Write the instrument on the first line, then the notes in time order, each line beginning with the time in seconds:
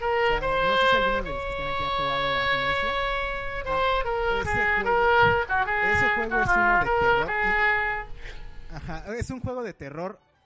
oboe
0.00 A#4
0.41 C5
1.24 C#5
3.64 C5
4.04 A#4
4.45 G#4
4.84 A#4
5.48 F#4
5.65 G#4
6.30 F#4
6.46 F4
6.85 A#4
7.26 G#4